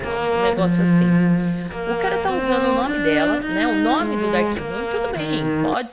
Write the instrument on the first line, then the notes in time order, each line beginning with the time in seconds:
cello
0.03 A#3
0.56 F3
1.71 A#3
2.28 C4
2.85 D4
3.42 D#4
3.99 G#3
4.57 A#3
5.15 D#3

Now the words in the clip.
um negócio assim. O cara tá usando o nome dela, né? O nome do Dark Room, tudo bem, pode